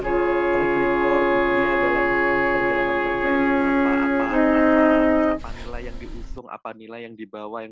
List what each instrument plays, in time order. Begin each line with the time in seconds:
0.00 bassoon C#3, clarinet F4, oboe G#4, flute C#5
3.21 bassoon C#4
4.29 bassoon C4, clarinet D#4, flute D#5